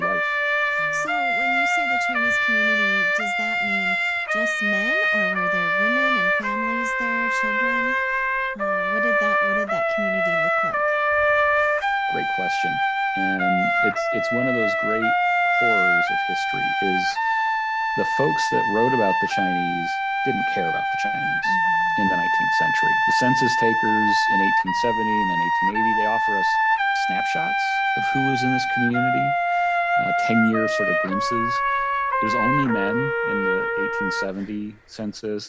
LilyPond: \new Staff \with { instrumentName = "trumpet" } { \time 4/4 \tempo 4 = 56 d''4 f''4 d''4 f''4 | dis''4 d''4 c''2 | d''4 e''4 d''4 g''4~ | g''8 f''8 e''4 f''4 g''4 |
a''2 g''2 | a''2. ais''4 | a''4 g''2 f''4~ | f''8 dis''8 cis''4 c''8 ais'4. | }